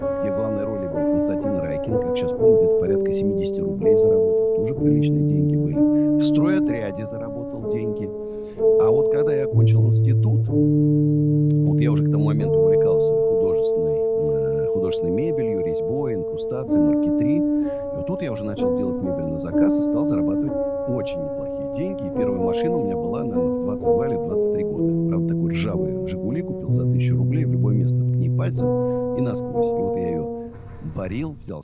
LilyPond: \new Staff \with { instrumentName = "tuba" } { \time 4/4 \tempo 4 = 63 cis'4 d'8 cis'8 b8 a8 g4 | a4 d4 d'4 cis'4 | gis4 a4 a,4 d4~ | d4 a2.~ |
a4. d'4 cis'4 b8 | cis'8 d'4 cis'4.~ cis'16 b16 ais8~ | ais8 b8 ais8 gis8 e4 fis4 | b,2 b4 ais4 | }